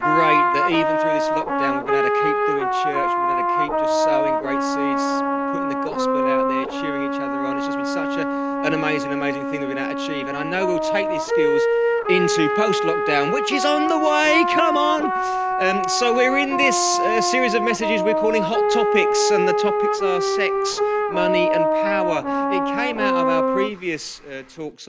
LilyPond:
\new Staff \with { instrumentName = "trombone" } { \time 4/4 \tempo 4 = 81 f'4 dis'4 cis'8 gis'4 fis'8 | f'4 dis'4 cis'2 | c'4 cis'2.~ | cis'2~ cis'16 dis'4 ais'8.~ |
ais'16 gis'2 fis'4 f'8.~ | f'16 fis'2 f'4.~ f'16 | dis'4 gis'2 g'4 | gis'8 dis'4. cis'4 c'4 | }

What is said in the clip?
great that even through this lockdown, we've been able to keep doing church, we've been able to keep just sowing great seeds, putting the gospel out there, cheering each other on. It's just been such a, an amazing, amazing thing that we've been able to achieve. And I know we'll take these skills into post lockdown, which is on the way. Come on. Um, so, we're in this uh, series of messages we're calling Hot Topics, and the topics are sex, money, and power. It came out of our previous uh, talks